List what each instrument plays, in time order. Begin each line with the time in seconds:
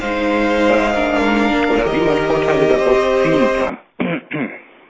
0.00 cello G#3, viola D#4, violin C5 F5
0.93 cello A#3, viola D4, violin A#4
1.83 cello D#3, viola G4, violin D#5
2.76 cello C4, violin C5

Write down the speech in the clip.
Ähm, oder wie man Vorteile daraus ziehen kann.